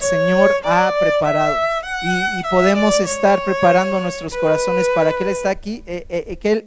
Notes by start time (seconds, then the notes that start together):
0.00 C#5
0.63 D5
1.24 E5
1.82 F#5
2.43 E5
2.74 D5
3.05 C#5
4.31 B4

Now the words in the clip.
Señor ha preparado. Y, podemos estar preparando nuestros corazones para que Él, está aquí, eh, eh, eh, que Él